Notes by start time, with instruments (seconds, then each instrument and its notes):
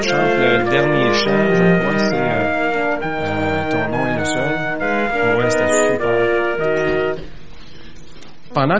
0.00 cello A3, horn F4, clarinet C5
0.07 trumpet F5
0.62 cello A#3, clarinet A#4, trumpet D5
0.94 cello G#3
1.21 cello G3, horn G4, trumpet D#5
1.50 cello F3
1.83 cello G3, horn D#4
2.10 cello D#3, trumpet F5
2.41 cello A#3
2.73 horn D4
3.00 cello D#3, horn D#4, trumpet G5
3.91 trumpet G#5
4.17 trumpet F#5
4.79 cello G#3, clarinet B4, trumpet F5
5.09 cello A#3, horn D4, clarinet A#4
5.38 cello B3, horn D#4, trumpet D#5
5.68 clarinet G#4
5.98 cello A#3, horn F4, clarinet A#4, trumpet D5
6.58 cello D#3, horn F#4, trumpet D#5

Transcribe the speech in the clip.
chante le dernier chant, je crois, c'est euh, euh, Ton nom est le seul. Ouais, c'était super. Pendant